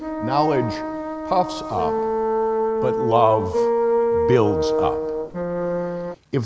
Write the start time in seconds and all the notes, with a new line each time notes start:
0.00 D#4
1.75 A3
3.51 A#3
4.39 D#3
5.33 F3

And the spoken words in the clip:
Knowledge puffs up, but love builds up. If